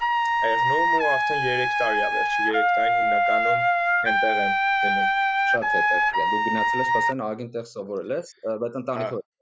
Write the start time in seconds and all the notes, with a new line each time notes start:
0.00 A#5
0.99 G#5
2.53 F5
4.05 G5
5.61 G#5
6.12 A#5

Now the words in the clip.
եղնում ու արդեն 3 տարի է վերջի 3 տարին հիմնականում այնտեղ եմ լինում շատ հետաքրքիր է դու գնացել ես փաստորեն ագին տեղ սովորել ես բայց ընտանիքով